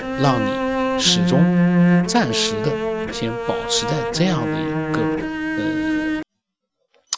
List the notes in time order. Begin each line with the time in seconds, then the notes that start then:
0.00 C4
1.04 F3
2.05 A3
3.10 A#3
4.15 D#3
5.21 D#4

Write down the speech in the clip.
让你始终暂时的先保持在这样的一个呃